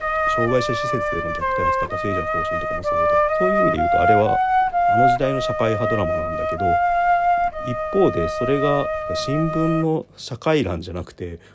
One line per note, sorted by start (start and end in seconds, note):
0.00 0.47 D#5
0.47 1.40 D5
1.40 1.87 C5
1.88 2.82 D#5
2.83 3.28 D5
3.28 3.75 D#5
3.76 4.23 F5
4.23 4.70 F#5
4.71 5.18 F5
5.19 6.57 D#5
6.57 7.51 F5
7.51 9.84 D#5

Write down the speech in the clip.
障害者施設での虐待を扱った聖者の行進とかもそうでそういう意味で言うとあれはあの時代の社会派ドラマなんだけど一方でそれが新聞の社会欄じゃなくて